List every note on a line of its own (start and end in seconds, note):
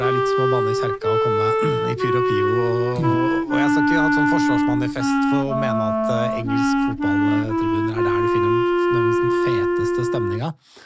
0.00 0.99 G4
1.01 1.96 A4
1.96 2.95 F#4
2.99 3.46 E4
3.46 4.95 D4
4.95 5.44 C#4
5.46 6.44 A3
6.44 6.93 C#4
6.97 7.46 D4
7.46 7.93 E4
7.93 10.41 F4